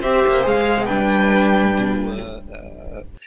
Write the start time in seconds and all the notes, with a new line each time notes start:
0.00 C4 G4 C5 E5
0.27 A#3
0.43 G#3 G#4 F5
0.84 G3 D4 B4 G5